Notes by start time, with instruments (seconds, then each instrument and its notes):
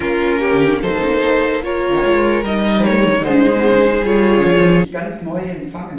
0.00 cello A#3, viola C#4, violin F4 A#4
0.39 violin G4
0.81 viola D#4, violin A4 C5
1.62 viola F4, violin A#4 C#5
2.04 cello G#3
2.43 cello G3, viola D#4, violin D#5
2.84 violin C#5
3.24 cello G#3, violin G#4 C5
4.01 cello G3, viola F4, violin C#5
4.45 cello F3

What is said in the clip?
Und ich bitte dich, ja, schenk uns deine Gemeinschaft. Lass uns dich ganz neu empfangen.